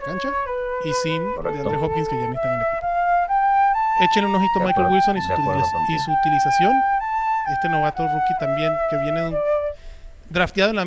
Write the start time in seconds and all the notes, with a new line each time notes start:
0.00 C#5
0.45 B4
1.42 A4
2.34 E5
2.81 F5
3.27 G5
3.74 A5
4.18 A#5
4.67 G5
5.15 A5
6.07 G5
6.99 A5
7.45 G5
7.94 F#5
8.38 E5
9.30 D5